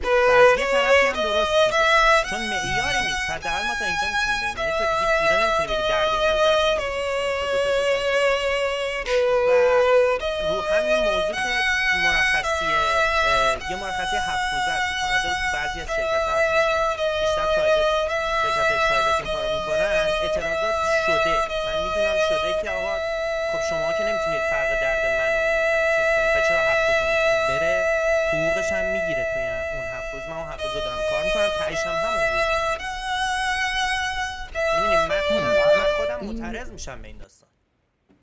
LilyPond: \new Staff \with { instrumentName = "violin" } { \time 4/4 \tempo 4 = 53 b'8 cis''8 dis''8 e''8 fis''4 gis''4 | e''4 dis''4 cis''2 | b'4 dis''4 fis''4 e''4 | fis''2 e''4 dis''4 |
e''4 dis''4 e''4 dis''4 | e''1~ | e''2. dis''4 | e''4 fis''4. e''8 d''4 | }